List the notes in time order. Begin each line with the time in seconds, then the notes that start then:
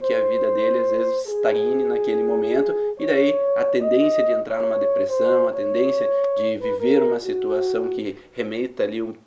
0.00 C5
1.25 G#4
2.97 C#5
3.80 D#5
4.47 C#5
5.09 C5
5.51 C#5
6.60 B4
6.79 A#4
7.21 F#4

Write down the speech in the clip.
que a vida dele às vezes estagne naquele momento, e daí a tendência de entrar numa depressão, a tendência de viver uma situação que remeta ali um,